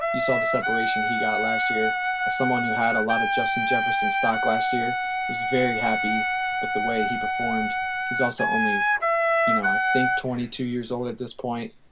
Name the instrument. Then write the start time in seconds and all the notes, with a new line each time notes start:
trumpet
0.00 E5
0.62 F#5
3.08 G5
4.32 F#5
8.38 G#5
9.01 E5
9.62 F#5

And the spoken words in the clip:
You saw the separation he got last year. As someone who had a lot of Justin Jefferson stock last year, was very happy with the way he performed. He's also only, you know, I think 22 years old at this point,